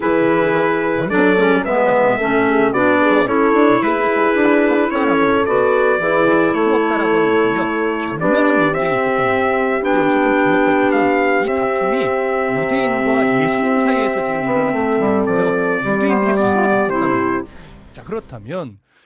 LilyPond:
<<
  \new Staff \with { instrumentName = "trumpet" } { \time 4/4 \tempo 4 = 110 b'2 d''4 e''4~ | e''4 d''4 cis''4 b'4~ | b'4 cis''4 d''2 | cis''2. d''4 |
e''2 g''2 | f''4 e''2.~ | e''1 | d''4. c''8 d''4 c''4 | }
  \new Staff \with { instrumentName = "horn" } { \time 4/4 gis'2 a'4 b'4 | a'8 gis'8 fis'8 gis'8 a'4 gis'4~ | gis'4 a'2 gis'4 | a'2. g'4~ |
g'1~ | g'1~ | g'2. a'4~ | a'4 g'2. | }
  \new Staff \with { instrumentName = "clarinet" } { \time 4/4 e'2 d'8 cis'8 b4 | cis'4 d'4 e'2~ | e'2 fis'4 e'4~ | e'2. d'4 |
c'2 d'2~ | d'4 c'2.~ | c'1~ | c'4. b16 a16 b4 e'4 | }
  \new Staff \with { instrumentName = "bassoon" } { \time 4/4 e2 fis4 gis4 | a4 b4 cis'8 d'8 e'4 | d'4 cis'4 b4 e4 | a2. b4 |
c'2 b2~ | b4 c'2 c4~ | c4 c'4. b8 a8 g8 | f4 g2 c4 | }
>>